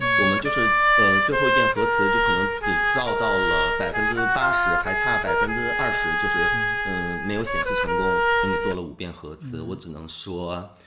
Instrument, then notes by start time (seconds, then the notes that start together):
oboe
0.00 C#5
0.44 D5
1.31 C5
1.75 A#4
2.61 G#4
3.06 A#4
3.92 G#4
4.16 F#4
4.40 F4
4.84 G#4
5.26 A#4
5.47 G#4
7.45 C#5
7.65 B4
7.86 A#4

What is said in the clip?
我们就是呃，最后一遍核磁就可能只照到了百分之八十，还差百分之二十，就是嗯，没有显示成功。给你做了五遍核磁，我只能说，